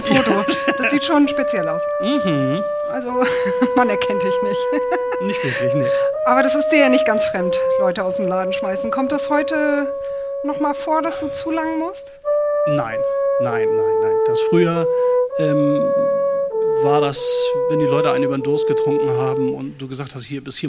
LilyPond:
\new Staff \with { instrumentName = "horn" } { \time 4/4 \tempo 4 = 98 cis''2 d''2~ | d''4 b'2.~ | b'4 cis''4 dis''2 | c''4 cis''2.~ |
cis''1 | d''4 cis''4 a'2 | b'4 cis''2 a'4 | b'2 a'2 | }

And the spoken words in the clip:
ein Foto. Das sieht schon speziell aus. Mhm. Also, man erkennt dich nicht. Nicht wirklich, nee. Aber das ist dir ja nicht ganz fremd, Leute aus dem Laden schmeißen. Kommt das heute noch mal vor, dass du zu lang musst? Nein, nein, nein, nein. Das früher ähm, war das, wenn die Leute einen über den Durst getrunken haben und du gesagt hast, hier bis hier